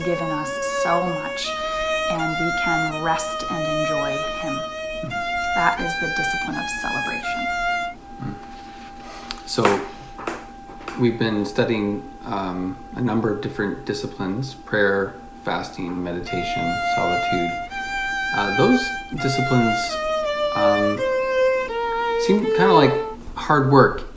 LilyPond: \new Staff \with { instrumentName = "violin" } { \time 4/4 \tempo 4 = 83 cis''2 dis''4 f''4 | dis''2. f''4 | g''4 gis''4 f''4 g''4~ | g''1~ |
g''1~ | g''2~ g''8 f''4.~ | f''8 g''2 f''4 dis''8 | d''4 c''4 ais'4 a'4 | }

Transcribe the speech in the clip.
given us so much and we can rest and enjoy Him. Mm. That is the discipline of celebration. Mm. So, we've been studying um, a number of different disciplines prayer, fasting, meditation, solitude. Uh, those disciplines um, seem kind of like hard work